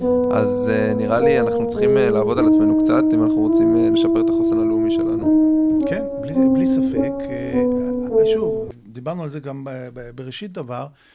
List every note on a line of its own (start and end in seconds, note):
0.00 1.15 B3
1.19 1.75 A#3
1.75 2.32 G#3
2.37 3.47 D#4
3.47 5.20 E4
5.22 5.79 D#4
5.79 6.34 C#4
6.34 6.91 C4
6.95 7.52 C#4
7.52 8.10 B3
8.10 8.67 A3